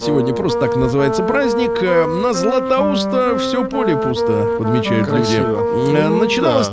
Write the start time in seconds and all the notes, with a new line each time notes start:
0.00 A#2
0.47 A#3
0.97 A3
1.40 A#3
1.84 B3
2.32 C4
2.76 G3
3.23 C4
3.71 A3
4.14 A#3
4.62 A3
4.83 G3
5.08 A3
5.54 A#3